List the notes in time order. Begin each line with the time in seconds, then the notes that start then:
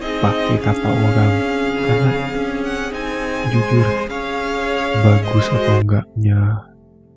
0.00 C4 D#4 G#4 D#5
0.59 C#4 F5
1.77 C#3
2.34 C#4
2.63 F#5
2.91 C4 D#4 G#5
3.49 G#3 G#4 C5
4.07 C#4 C#5 F5
5.22 G#3 C5 D#5
5.54 F#4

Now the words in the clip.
pakai kata orang karena jujur bagus atau enggaknya